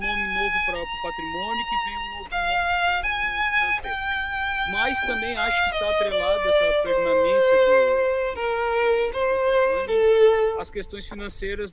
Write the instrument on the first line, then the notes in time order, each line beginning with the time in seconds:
violin
0.00 G#5
0.74 A#5
2.31 F5
3.03 G#5
3.83 G5
5.35 F5
5.71 D#5
6.11 D5
6.85 C5
8.35 A#4
9.13 C5
9.87 A4